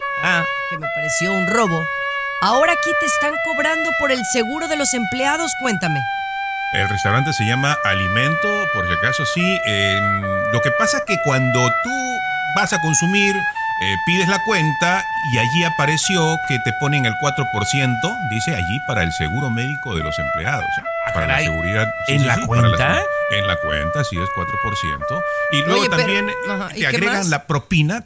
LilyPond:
\new Staff \with { instrumentName = "trumpet" } { \time 4/4 \tempo 4 = 72 cis''4 e''4 cis''4 d''4 | e''4 fis''2 g''4~ | g''4~ g''16 d''2 e''8.~ | e''16 d''4 e''4 fis''4 gis''8.~ |
gis''16 a''2. fis''8.~ | fis''1 | e''8 fis''16 g''16 e''2 d''4~ | d''4 cis''4 d''4 b'4 | }